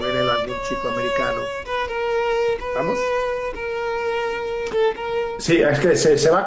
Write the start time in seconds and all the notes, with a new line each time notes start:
0.00 D5
0.48 C#5
1.65 B4
1.87 A#4
2.60 B4
3.54 A#4
4.71 A4
4.96 A#4